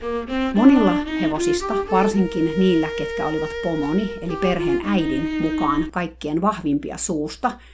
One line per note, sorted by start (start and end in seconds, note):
0.01 0.28 A#3
0.28 0.55 C4
0.55 1.05 D4
1.05 1.32 D#4
1.37 1.60 F4
1.60 1.87 G4
1.87 2.14 A4
2.14 4.29 A#4
4.29 4.55 G4
4.57 4.82 F4
4.82 5.89 D#4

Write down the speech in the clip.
Monilla hevosista, varsinkin niillä, ketkä olivat pomoni, eli perheen äidin mukaan kaikkien vahvimpia suusta,